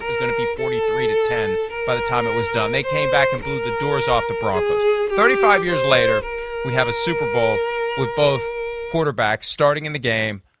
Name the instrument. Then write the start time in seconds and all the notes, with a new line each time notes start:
violin
0.00 A#4
0.57 A4
1.69 A#4
2.82 C5
3.41 A#4
4.53 G#4
5.09 G4
5.68 C5
6.21 A#4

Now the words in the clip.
It was going to be 43 to 10 by the time it was done. They came back and blew the doors off the Broncos. 35 years later, we have a Super Bowl with both quarterbacks starting in the game